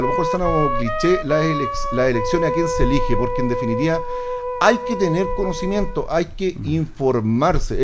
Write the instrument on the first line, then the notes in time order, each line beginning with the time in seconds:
saxophone
0.00 B4
0.42 C#5
0.84 D#5
1.26 C#5
2.11 B4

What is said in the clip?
lo mejor suena como cliché, las, las elecciones a quién se elige, porque en definitiva hay que tener conocimiento, hay que informarse.